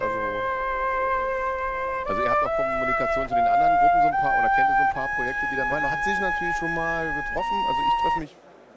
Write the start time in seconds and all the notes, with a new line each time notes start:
0.00 C5
2.05 D5
2.45 E5
3.30 F5
4.11 G5
4.93 G#5
7.37 A#5